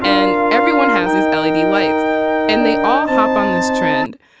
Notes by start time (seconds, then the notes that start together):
0.00 D4 F4 A#4 F5
1.02 D#4 G5
2.58 D4
3.06 C4 C5 A5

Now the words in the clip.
And everyone has these LED lights. And they all hop on this trend.